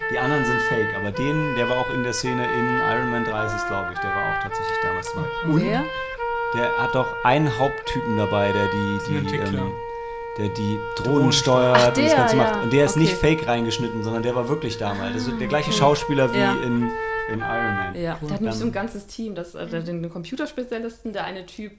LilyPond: \new Staff \with { instrumentName = "oboe" } { \time 4/4 \tempo 4 = 107 a'2 b'2 | a'2 f'4 g'4 | a'4 ais'4 c''4 ais'4~ | ais'4 a'4 ais'2~ |
ais'8 a'8 ais'2.~ | ais'1~ | ais'2.~ ais'8 c''8~ | c''8 ais'4. a'4 g'4 | }